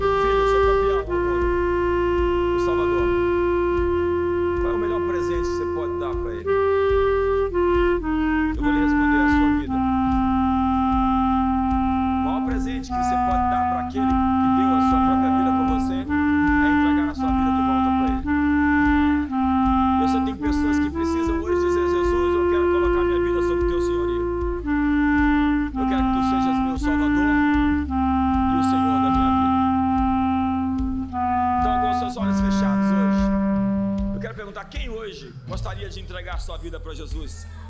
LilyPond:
\new Staff \with { instrumentName = "clarinet" } { \time 4/4 \tempo 4 = 56 g'4 f'2.~ | f'2 g'4 f'8 dis'8 | d'4 c'2. | b4 c'2 d'4 |
c'4 d'4 c'4 d'8 e'8 | f'2. d'4 | c'4 d'4 c'2~ | c'4 b4 g2 | }